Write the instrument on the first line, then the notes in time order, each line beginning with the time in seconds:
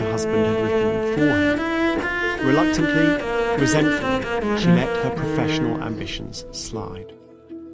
cello
0.00 A3
1.17 D4
1.57 E4
2.02 F4
2.38 D#4
2.79 D4
3.20 A#3
3.59 D#4
3.81 D4
4.01 C4
4.22 A#3
4.41 G#3
4.62 F3
4.79 A#3
5.16 D#3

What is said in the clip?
husband had written them for her. Reluctantly, resentfully, she let her professional ambitions slide.